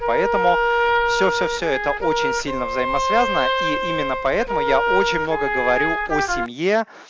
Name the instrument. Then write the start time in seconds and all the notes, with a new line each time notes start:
oboe
0.00 A#4
1.60 G#4
2.00 A#4
2.45 C5
4.47 A#4
5.29 G#4
6.09 G4
6.27 F4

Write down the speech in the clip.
Поэтому все-все-все это очень сильно взаимосвязано. И именно поэтому я очень много говорю о семье, а,